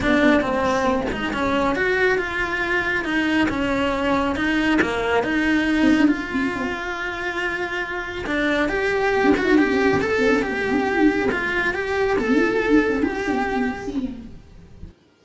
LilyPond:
\new Staff \with { instrumentName = "cello" } { \time 4/4 \tempo 4 = 138 d'4 c'4. dis'8 cis'4 | fis'4 f'2 dis'4 | cis'2 dis'4 ais4 | dis'2 f'2~ |
f'2. d'4 | g'4. fis'8 g'4 a'4 | g'2 f'4 g'4 | a'2 g'2 | }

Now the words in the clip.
trata de conocer al novio. Jesús dijo, yo soy el buen pastor y conozco mis ovejas, y ellas me conocen y me siguen.